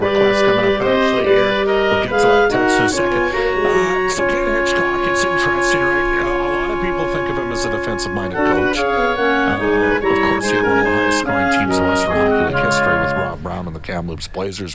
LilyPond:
<<
  \new Staff \with { instrumentName = "clarinet" } { \time 4/4 \tempo 4 = 144 d''2 dis''4 d''4 | dis''4 f''4 fis''4 gis''4 | ais''2 gis''2~ | gis''1~ |
gis''1 | fis''4 f''4 fis''4 gis''4 | ais''4 gis''2 f''4 | dis''2 cis''2 | }
  \new Staff \with { instrumentName = "oboe" } { \time 4/4 b'2 c''4 b'4 | ais'4 b'4 ais'4 cis''4~ | cis''1~ | cis''1~ |
cis''1 | a'8 b'8 cis''2~ cis''8 b'8 | cis''4 c''8 ais'8 c''4 gis'4 | ais'4 gis'8 fis'8 f'2 | }
  \new Staff \with { instrumentName = "clarinet" } { \time 4/4 g'1~ | g'4 gis'4 fis'4 f'4 | fis'2 f'2~ | f'1~ |
f'1 | fis'4 gis'4 cis'4 dis'4 | e'4 dis'8 cis'8 dis'4 cis'4~ | cis'4 c'4 gis2 | }
  \new Staff \with { instrumentName = "tuba" } { \time 4/4 g2 c'4 g4~ | g4 gis4 dis'4 cis'8 b8 | ais8 gis8 fis4 cis'2~ | cis'1~ |
cis'1 | d'4 cis'8 b8 ais4 gis4 | g4 gis2 cis'4 | fis4 gis4 cis2 | }
>>